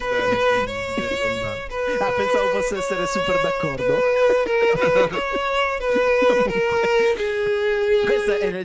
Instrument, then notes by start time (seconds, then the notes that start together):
violin
0.00 B4
0.66 C#5
1.70 B4
2.75 C#5
3.77 B4
4.46 A#4
4.75 B4
5.13 C#5
5.80 B4
6.47 A#4
7.17 G#4